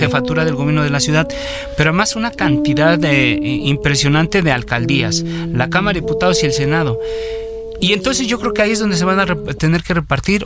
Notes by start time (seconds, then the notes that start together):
0.00 B3
1.18 C#4
2.39 D4
3.59 G#3
4.77 E3
6.02 A3
7.79 F#3
8.37 G#3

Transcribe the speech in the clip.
jefatura del gobierno de la ciudad, pero además una cantidad de, eh, impresionante de alcaldías, la Cámara de Diputados y el Senado. Y entonces yo creo que ahí es donde se van a tener que repartir.